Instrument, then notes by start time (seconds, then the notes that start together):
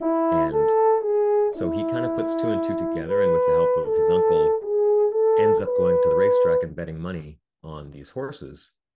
horn
0.00 E4
0.51 A4
1.01 G#4
1.55 E4
3.07 B4
3.84 A4
4.62 G#4
5.11 A4
5.64 B4